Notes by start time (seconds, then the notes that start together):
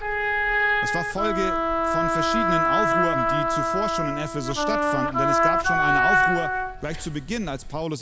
0.00 G#4
1.16 E4
4.54 D4
5.13 E4
5.63 F#4